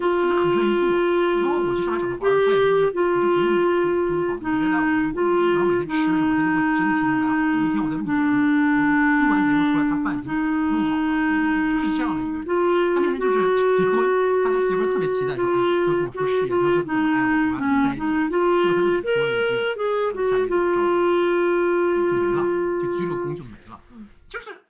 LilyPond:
\new Staff \with { instrumentName = "clarinet" } { \time 4/4 \tempo 4 = 82 f'2. g'4 | f'2 dis'4 f'4 | dis'2. d'4~ | d'2 dis'2~ |
dis'4 f'4 fis'2~ | fis'4 f'4 fis'8 f'8 dis'4 | cis'8 dis'8 f'4 ais'4 gis'8 fis'8 | f'1 | }